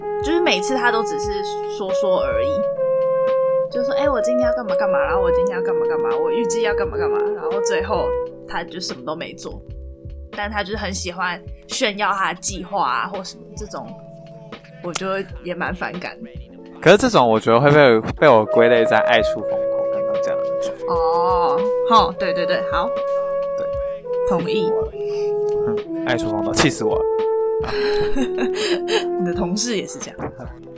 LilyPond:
\new Staff \with { instrumentName = "horn" } { \time 4/4 \tempo 4 = 65 gis'2 cis''4 c''4 | cis''8 dis''8 cis''8 b'8 ais'4. gis'8 | ais'8 b'8 cis''2.~ | cis''1~ |
cis''1 | dis''4 cis''4. b'4. | cis''2 b'8 a'8 gis'4 | e'4 a'4 gis'8 fis'8 f'4 | }